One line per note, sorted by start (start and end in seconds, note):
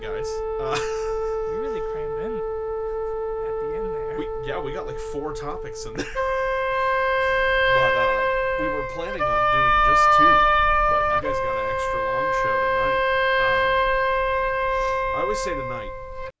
0.00 6.10 A4
6.15 9.18 C5
9.18 11.22 D5
11.23 16.30 C5